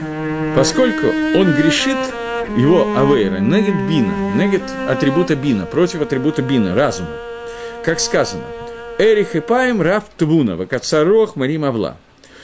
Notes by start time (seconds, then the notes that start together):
0.00 D#3
0.71 D#4
1.42 D4
1.78 C4
2.09 A#3
2.47 G#3
3.21 G3
4.59 C4
5.31 A#3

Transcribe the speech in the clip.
Поскольку он грешит, его авейра, негет бина, негет атрибута бина, против атрибута бина, разума. Как сказано, Эрих и Паем Раф Твуна, Вакацарох Марим Авла.